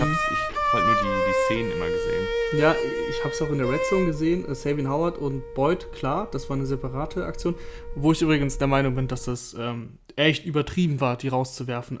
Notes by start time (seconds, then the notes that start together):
0.00 D#5
0.54 D5
1.03 C5
1.54 A#4
3.62 C5
4.14 A#4